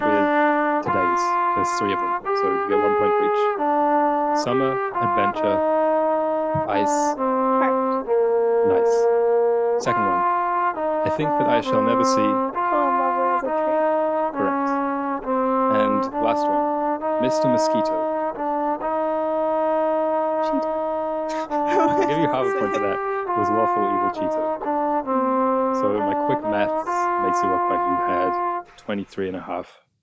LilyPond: \new Staff \with { instrumentName = "trombone" } { \time 4/4 \tempo 4 = 67 d'4 f'4. g'8 gis'4 | d'4 g'8 f'8 dis'4. d'8 | c'4 ais2 f'4 | dis'8 d'8 c'4 f'4 dis'4 |
cis'4 c'4 d'4 dis'4~ | dis'8 d'8 dis'2. | d'4 g'4 f'4 dis'8 d'8 | c'4 d'8 dis'8 f'2 | }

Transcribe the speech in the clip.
with today's. There's three of them. So you get one point for each summer, adventure, ice, Heart. nice. Second one. I think that I shall never see Poem lovely as a tree. Correct. And last one, Mr. Mosquito. Cheetah. I'll give you half a point for that. It was Lawful Evil Cheeto. Mm, So my quick maths makes it look like you had 23 and a half.